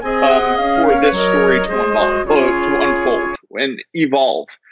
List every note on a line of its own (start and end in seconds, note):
0.00 0.58 C4
0.00 0.85 G#4
0.00 0.87 D#5
0.00 0.28 G#5
0.28 0.56 F#5
0.56 1.12 C#4
0.56 1.12 F5
0.85 0.99 A#4
0.85 1.68 C#5
1.01 1.15 B4
1.12 1.68 F#3
1.12 1.67 A#4
1.12 2.26 D#5
1.67 2.23 G#3
1.67 1.95 G#4
1.67 2.24 C5
1.97 2.25 F#4
2.23 3.35 C#3
2.23 3.36 F4
2.23 3.36 G#4
2.23 3.36 C#5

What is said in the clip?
um, for this story to unfold, uh, to unfold and evolve.